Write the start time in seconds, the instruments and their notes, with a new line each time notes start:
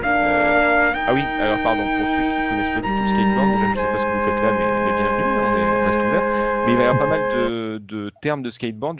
0.00 cello A#3, horn D4, flute A#4, trumpet F5
0.93 cello D#4, horn D#4, trumpet G5
2.82 cello G3, trumpet A#5
3.75 cello G#3, flute C5, trumpet G#5